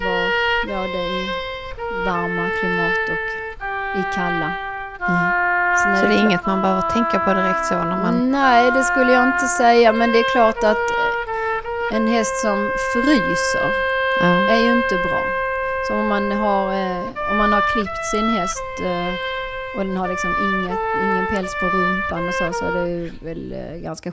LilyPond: \new Staff \with { instrumentName = "oboe" } { \time 4/4 \tempo 4 = 84 ais'4 c''4. ais'8 a'4~ | a'4 g'2 f'4~ | f'4 e'2~ e'8. f'16~ | f'4.~ f'16 c''4 ais'4 a'16~ |
a'16 ais'8 c''2.~ c''16~ | c''1 | d''4 e''4 c''2 | d''4 a'4 d''4 c''8 ais'8 | }